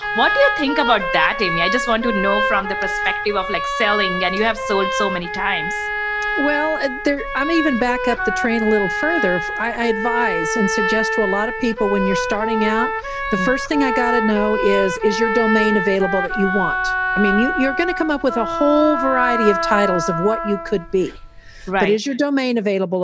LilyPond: \new Staff \with { instrumentName = "oboe" } { \time 4/4 \tempo 4 = 92 gis'4 ais'8 c''8 cis''4 c''4 | gis'4 cis''2 c''4 | gis'2. cis''4 | b'8 fis'8 gis'2 a'4~ |
a'2 b'4 a'4 | cis''4 a'4 b'4 a'4~ | a'8 g'8 fis'2. | e'1 | }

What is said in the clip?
What do you think about that, Amy? I just want to know from the perspective of like selling, and you have sold so many times. Well, uh, there, I'm even back up the train a little further. I, I, advise and suggest to a lot of people when you're starting out, the mm-hmm. first thing I got to know is is your domain available that you want? I mean, you, you're going to come up with a whole variety of titles of what you could be. Right. But is your domain available?